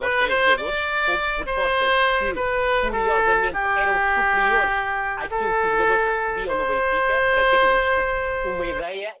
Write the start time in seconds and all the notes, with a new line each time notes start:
0.01 B4
0.28 C5
0.57 D5
1.45 C5
2.35 B4
2.91 A4
3.53 G4
5.30 A4
6.48 C5